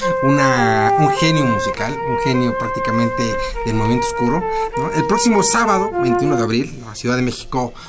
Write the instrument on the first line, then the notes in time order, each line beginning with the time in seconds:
flute
0.00 C5
0.56 G4
1.15 C5
1.76 A#4
2.32 C5
3.54 A#4
4.40 A4
4.72 A#4
5.62 A4
5.91 F4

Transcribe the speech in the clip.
una, un genio musical, un genio prácticamente del movimiento oscuro. ¿no? El próximo sábado, 21 de abril, la Ciudad de México